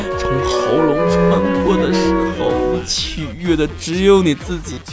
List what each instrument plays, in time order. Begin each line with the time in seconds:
0.00 cello A#3, viola F#4, flute C#5, saxophone C#5
0.48 cello B3, flute D5
0.73 saxophone A#4
0.95 cello F3, viola G#4, saxophone B4
1.40 cello F#3, viola C#4, flute C#5
1.64 viola D#4, flute B4
1.87 viola E4, saxophone A#4, flute C#5
2.34 cello B2, viola D#4, saxophone F#4, flute B4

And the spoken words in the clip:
从喉咙穿过的时候，你取悦的只有你自己